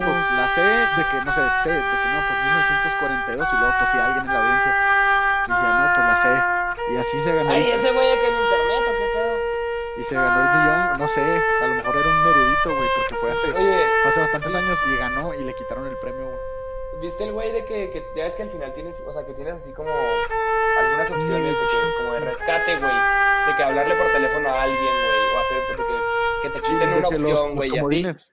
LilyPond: \new Staff \with { instrumentName = "oboe" } { \time 4/4 \tempo 4 = 71 g'4. fis'8 g'2 | fis'4 g'4. f'4. | ais'1 | f'4 a'4 d''4 c''8 ais'8 |
a'4 d''4 c''2~ | c''2.~ c''8 ais'8 | a'4 ais'4. gis'8 g'4 | a'4 c''4. ais'4 a'8 | }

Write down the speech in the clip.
pues la C, de que no sé, C, de que no, pues 1942, y luego tosía alguien en la audiencia. Y decía, no, pues la C. Y así se ganó. Ay, ese güey que en internet, ¿o qué pedo? Y se ganó el millón, no sé, a lo mejor era un erudito, güey, porque fue hace, Oye, fue hace bastantes años y ganó y le quitaron el premio, güey. ¿viste el güey de que, que ya ves que al final tienes, o sea, que tienes así como algunas opciones de que, como de rescate, güey? De que hablarle por teléfono a alguien, güey, o hacer, de que, que te quiten una opción, güey, así.